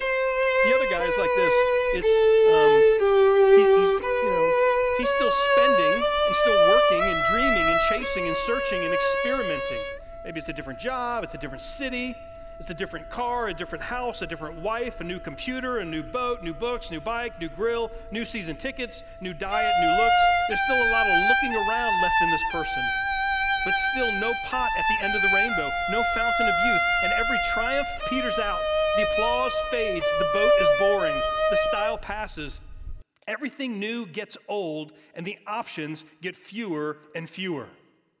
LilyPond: \new Staff \with { instrumentName = "violin" } { \time 4/4 \tempo 4 = 60 c''4 b'4 a'4 g'4 | b'4 cis''4 d''4 e''4 | cis''2 e''2~ | e''1~ |
e''2.~ e''8 f''8~ | f''8 g''4 a''4 g''4.~ | g''8 a''8 g''8 f''2~ f''8 | dis''2 d''4 dis''4 | }